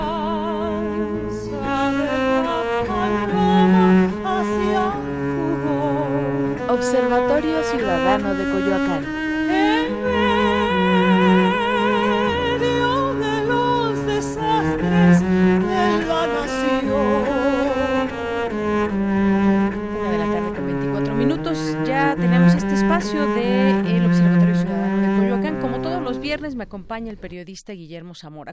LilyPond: \new Staff \with { instrumentName = "cello" } { \time 4/4 \tempo 4 = 73 gis2 cis'8 c'8 ais8 gis8 | fis4 gis4 cis2 | b4 ais8 c'8 cis'4 dis'4 | gis4 fis4 gis4 cis4~ |
cis4. dis8 f8 fis8 gis8 ais8 | c'8 gis8 cis'8 c'8 ais8 gis8 g4 | gis4 cis4 dis4 f8 g8 | gis8 g8 f4 g4 c4 | }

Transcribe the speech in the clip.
danza de la paloma hacia furor. Observatorio Ciudadano de Coyoacán. Nación. Una de la tarde con 24 minutos. Ya tenemos este espacio de el Observatorio Ciudadano de Coyoacán. Como todos los viernes me acompaña el periodista Guillermo Zamora.